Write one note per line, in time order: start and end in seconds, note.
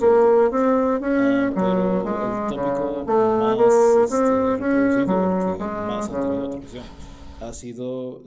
0.00 0.50 A#3
0.50 1.00 C4
1.00 1.51 C#4
1.55 2.03 F#3
2.03 2.53 G#3
2.53 3.04 C#3
3.06 3.56 A3
3.56 4.07 A#3
4.10 4.59 C4
4.59 5.06 C#4
5.06 5.57 F#3
5.58 6.09 G#3
6.09 6.60 C#3